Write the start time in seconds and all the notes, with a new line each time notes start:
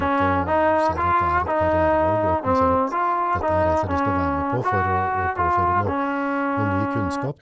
0.00 C#4
0.46 D#4
0.96 F4
1.46 D#4
2.43 C4
2.91 F4
3.41 D#4
3.87 C#4
4.64 F#4
5.36 F4
5.87 C#4